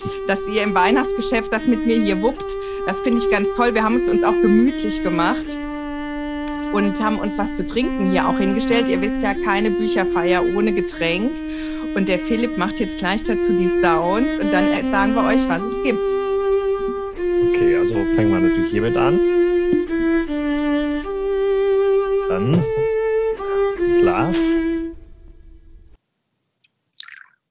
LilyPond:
\new Staff \with { instrumentName = "viola" } { \time 4/4 \tempo 4 = 77 g'2 dis'4 g'4~ | g'4 f'4 dis'4 d'4~ | d'2 c'2 | f'2 dis'2~ |
dis'4 f'4 dis'8 d'8 c'4 | g'2 f'4 e'4 | f'4. e'8 d'4 g'4~ | g'4 a'4 g'8 f'8 e'4 | }